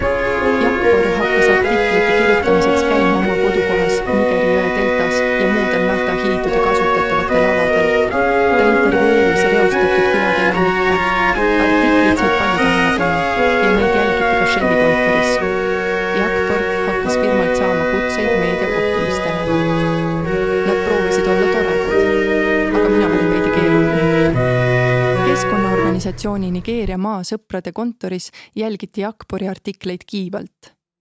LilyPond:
<<
  \new Staff \with { instrumentName = "trumpet" } { \time 4/4 \tempo 4 = 74 cis''4. dis''8 f''4 fis''4~ | fis''4 dis''2. | cis''4 dis''4 f''4 fis''4 | gis''4 ais''4 gis''4 fis''4 |
f''4 fis''8 f''8 dis''4 cis''4~ | cis''4 dis''2. | cis''2. dis''4 | b'2 dis''4 cis''4 | }
  \new Staff \with { instrumentName = "viola" } { \time 4/4 gis'4 ais'4 b'4 cis''4 | ais'4 b'2. | cis''4 b'8 ais'8 gis'4 ais'4 | b'4 cis''4 c''4 cis''8 dis''8 |
cis''2 b'4 ais'4~ | ais'4 b'2.~ | b'4 ais'2. | gis'4. ais'8 b'4. ais'8 | }
  \new Staff \with { instrumentName = "cello" } { \time 4/4 f'4. fis'8 gis'4 cis'4 | fis'1~ | fis'2 cis'4. fis'8~ | fis'8 f'8 fis'8 f'8 dis'4 ais'4 |
gis'4 fis'2.~ | fis'2. gis'4~ | gis'4 fis'2 dis'4~ | dis'4 e'4 fis'4.~ fis'16 e'16 | }
  \new Staff \with { instrumentName = "tuba" } { \time 4/4 cis'8 c'8 ais4 gis4 ais4 | fis4 b2. | ais4 b4 cis'8 b8 ais8 fis8 | cis'4 fis4 gis4 ais8 c'8 |
cis'8 b8 ais4 b4 fis4~ | fis4 b4. ais8 gis8 fis8 | e4 fis2 g4 | gis8 fis8 e4 b,4 fis4 | }
>>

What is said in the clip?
Jakpor hakkas artiklite kirjutamiseks käima oma kodukohas Nigeri jõe deltas ja muudel naftahiidude kasutatavatel aladel. ta intervjueeris reostatud külade elanikke. artiklid said palju tähelepanu ja neid jälgiti ka Shelli kontoris. Jakpor hakkas firmalt saama kutseid meediakohtumistele. Nad proovisid olla toredad, aga mina olin veidi keeruline keskkonnaorganisatsiooni Nigeeria maasõprade kontoris jälgiti Akbori artikleid kiivalt.